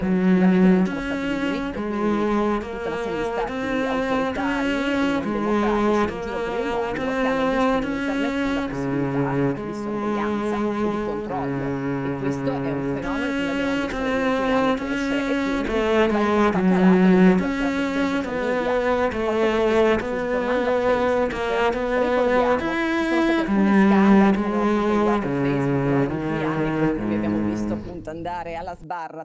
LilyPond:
\new Staff \with { instrumentName = "cello" } { \time 4/4 \tempo 4 = 69 fis4 cis'4 gis4 ais4 | c'4 cis'4 gis4 ais4 | c'4 cis'4 cis4 gis4~ | gis4 cis2 cis'4 |
c'4 cis'4 a8 gis8 fis4 | cis'4 b4 a4 b4~ | b8 ais8 b4 e'4 g4 | gis4 cis4 dis4 gis,4 | }